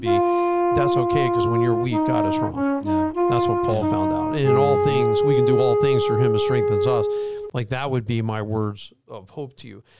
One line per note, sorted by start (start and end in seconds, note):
0.00 1.88 F4
1.88 2.50 D#4
2.51 2.82 C#4
2.82 3.12 D#4
3.12 3.74 F4
3.76 4.39 D#4
4.39 7.50 G#4